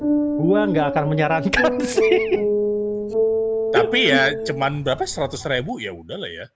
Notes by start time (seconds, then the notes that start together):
0.00 D4
0.77 C#4
1.56 B3
1.94 A3
2.34 G#3
3.11 A3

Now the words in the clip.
gua nggak akan menyarankan sih. Tapi ya cuman berapa seratus ribu ya udah lah ya.